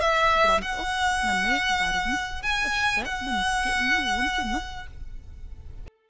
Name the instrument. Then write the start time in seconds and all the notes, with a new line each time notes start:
violin
0.00 E5
0.61 F#5
2.42 G#5
3.04 F#5